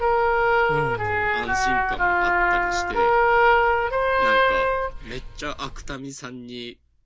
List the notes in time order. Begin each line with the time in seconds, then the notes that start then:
0.00 A#4
0.98 G#4
1.46 F#4
1.98 F4
2.94 A#4
3.91 C5